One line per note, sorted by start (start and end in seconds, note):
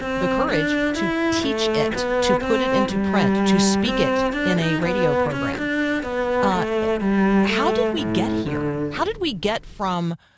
0.00 0.48 C4
0.50 0.94 D4
0.94 1.43 E4
1.43 1.91 A3
1.94 2.41 B3
2.41 2.89 C4
2.89 3.86 G3
3.86 4.33 C4
4.33 4.57 D4
4.60 4.82 D#4
4.82 5.30 B3
5.31 5.55 C#4
5.57 6.02 D4
6.02 6.51 B3
6.53 7.00 A3
7.00 7.48 G3
7.48 7.97 A3
7.98 8.46 A2
8.46 8.94 D3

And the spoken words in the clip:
the courage to teach it, to put it into print, to speak it in a radio program. Uh, how did we get here? How did we get from